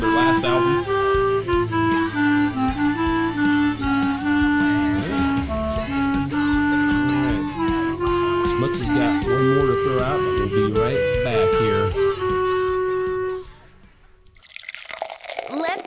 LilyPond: \new Staff \with { instrumentName = "clarinet" } { \time 4/4 \tempo 4 = 143 e'4 f'4 g'4. f'8 | e'4 d'4 c'8 d'8 e'4 | d'4 cis'4 d'2 | cis'4 a4 cis'4 d'4~ |
d'2 e'4 f'4~ | f'4 d'4 g'2 | fis'4 g'8 a'8 b'4 a'4~ | a'8 g'8 fis'2. | }